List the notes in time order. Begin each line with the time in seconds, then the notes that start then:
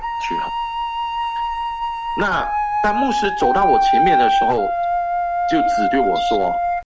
0.00 A#5
2.28 G#5
3.40 G5
4.56 F5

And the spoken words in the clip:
去哈。那。当牧师走到我前面的时候，就只对我说